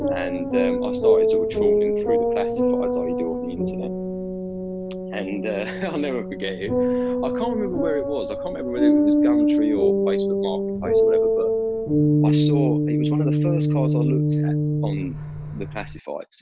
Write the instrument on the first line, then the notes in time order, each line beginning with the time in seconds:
tuba
0.00 C#4
0.51 B3
1.01 A3
1.53 G#3
2.05 A#3
2.56 B3
3.57 F#3
6.68 B3
7.75 C#4
8.76 D4
9.77 G3
10.85 A3
11.86 D3